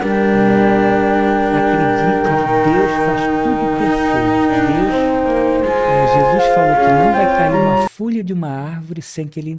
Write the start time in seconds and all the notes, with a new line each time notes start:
0.00 G3 D4 A#4 G5
2.25 D#3 D#4
3.78 D#4
4.49 D4
4.89 C4 C5
5.25 A#3
5.62 G#3 F4 G#5
6.38 F5
6.75 C#4 G#4
7.12 C4 C#5 G5
7.50 G3 A#5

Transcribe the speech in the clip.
é acredite que Deus faz tudo perfeito. Deus é, Jesus falou que não vai cair uma folha de uma árvore sem que ele